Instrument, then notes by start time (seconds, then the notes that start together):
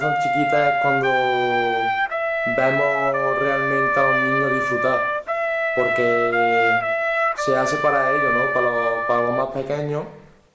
trumpet
0.00 F5
1.03 G5
2.10 E5
3.13 D5
5.27 E5
6.32 F5
6.81 E5
7.37 D5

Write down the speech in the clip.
Santa chiquita es cuando vemos realmente a los niños disfrutar, porque se hace para ellos, ¿no? Para los, para los más pequeños,